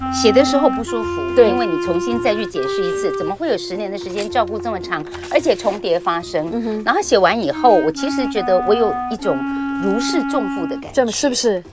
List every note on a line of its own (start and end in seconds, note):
0.00 0.83 C4
0.84 2.51 F4
2.53 3.36 G4
3.36 7.50 F4
7.50 7.91 D#4
7.93 8.33 C#4
8.33 9.16 B3
9.20 10.83 C#4